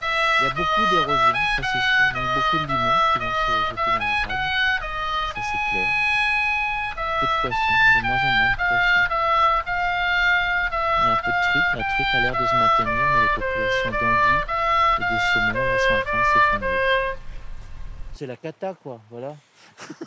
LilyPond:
\new Staff \with { instrumentName = "oboe" } { \time 4/4 \tempo 4 = 112 e''4 dis''4 e''8 gis''8 fis''4 | dis''4 e''4 dis''4 e''8 gis''8 | fis''4 dis''4 gis''2~ | gis''4 e''4 a''4 g''4 |
f''4 e''4 f''2 | e''4 f''4 g''4 e''4 | d''4 c''4 d''4 e''4 | f''4 c''4 d''4 c''4 | }